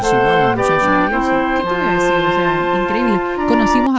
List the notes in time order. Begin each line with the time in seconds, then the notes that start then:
0.00 A3 A4 C5 F#5
0.54 B3 G4 D5 G5
0.81 D4
1.10 C4 E4 C5
1.62 F3 F4 A5
2.82 F4
3.35 D4 D5 A#5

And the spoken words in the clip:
Chihuahua, muchacha. Maravilloso. ¿Qué te voy a decir? O sea, increíble. Conocimos